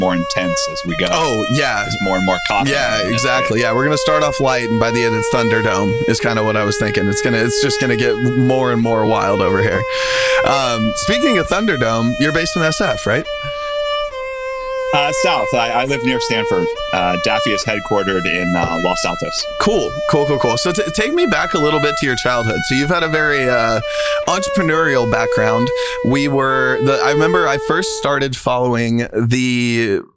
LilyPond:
\new Staff \with { instrumentName = "violin" } { \time 4/4 \tempo 4 = 68 cis''4 dis''4 f''4 dis''8 cis''8 | c''4 ais'2 gis'4~ | gis'2 ais'4 c''4 | d''4 dis''2 d''4 |
c''2 ais'4 d''4 | e''2 d''2 | e''4 fis''4 e''4 d''8 cis''8 | b'2 a'2 | }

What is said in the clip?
more intense as we go. Oh, yeah. There's more and more coffee. Yeah, exactly. Yeah, we're going to start off light and by the end it's Thunderdome is kind of what I was thinking. It's going to it's just going to get more and more wild over here. Um, speaking of Thunderdome, you're based in SF, right? Uh, south. I, I, live near Stanford. Uh, Daffy is headquartered in uh, Los Altos. Cool, cool, cool, cool. So t- take me back a little bit to your childhood. So you've had a very uh, entrepreneurial background. We were the. I remember I first started following the